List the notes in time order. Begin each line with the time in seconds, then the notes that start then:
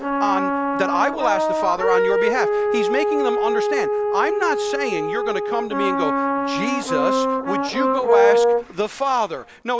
0.00 C#4
1.19 D#4
1.79 A#4
2.35 G#4
5.70 C#4
6.86 C4
7.43 C#4
7.72 C4
8.04 A#3